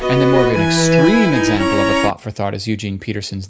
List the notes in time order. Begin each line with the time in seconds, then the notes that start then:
0.00 B3 F#4 B4 D#5
0.53 E3 E4 G#5
1.07 E4
1.33 D#4
1.57 C#4 C#5 A#5